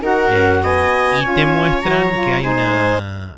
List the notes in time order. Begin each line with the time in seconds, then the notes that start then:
0.00 D#4 F#4 A#4 F#5
0.30 C#4
0.62 B3 D#5 G#5
1.21 C#4 F4 C#5
1.81 F#3 F#4 A#5
2.12 F4
2.41 G#3 D#4 C5 G#5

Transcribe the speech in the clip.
eh, y te muestran que hay una.